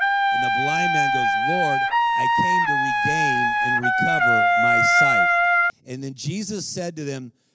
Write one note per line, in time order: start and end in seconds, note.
0.00 1.90 G5
1.90 2.65 A#5
2.65 3.79 G#5
3.82 4.19 F#5
4.19 5.70 F5